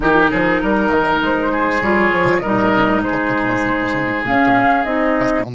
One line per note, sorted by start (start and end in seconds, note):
0.00 0.28 D#3
0.00 1.81 D#4
0.00 0.30 G4
0.00 1.22 A#4
0.30 0.62 F3
0.30 0.61 G#4
0.62 0.90 G3
0.62 1.51 A#4
0.90 1.20 D#3
1.20 1.81 G#3
1.20 1.82 C5
1.51 2.41 G#4
1.81 2.11 G3
1.81 2.43 F4
1.81 2.39 C#5
2.11 2.41 F3
2.39 3.02 G3
2.39 4.25 D#4
2.39 3.02 A#4
2.39 3.00 D#5
3.02 4.23 G#3
3.02 5.44 G#4
3.02 4.24 C5
4.25 4.84 C#4
4.25 4.85 C#4
4.25 4.84 F5
4.84 5.44 C4
4.84 5.44 D#4
4.84 5.44 D#5